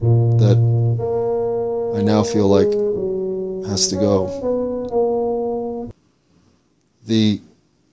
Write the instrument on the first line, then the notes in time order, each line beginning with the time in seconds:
tuba
0.00 A#2
0.98 A#3
2.45 G#3
2.95 F#3
3.93 C#4
4.41 B3
4.90 A#3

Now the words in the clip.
that I now feel like has to go. The